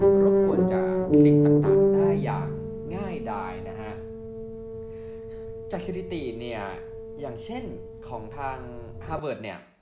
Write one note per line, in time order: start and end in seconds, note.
0.00 0.54 G3
0.56 1.09 F#3
1.09 1.63 D3
1.64 2.16 G3
2.16 9.19 A3